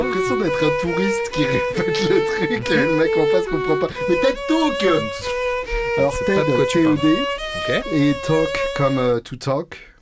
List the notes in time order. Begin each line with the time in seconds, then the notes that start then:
0.01 F#4
0.44 B4
0.85 A#4
1.30 B4
1.74 A4
2.61 B4
3.03 A4
3.46 F#4
3.95 B4
4.34 C#5
5.21 B4
5.66 A#4
6.08 B4
6.96 C#5
7.38 D#5
7.81 C#5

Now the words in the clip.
l'impression d'être un touriste qui répète le truc et le mec en face comprend pas. Mais TED Talk Alors TED. TED, Ok. et talk comme euh, to talk,